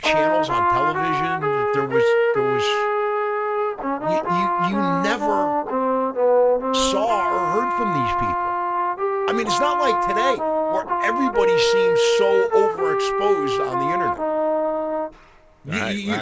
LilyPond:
\new Staff \with { instrumentName = "trombone" } { \time 4/4 \tempo 4 = 127 dis'4 f'4 fis'4 gis'4 | ais'4 gis'2. | cis'8 dis'8 f'4 cis'4 d'4 | c'4 b4 c'4 f'4~ |
f'2. g'4 | f'2 dis'4 f'4 | ais'2~ ais'8 a'8 g'4~ | g'4 f'4 dis'2 | }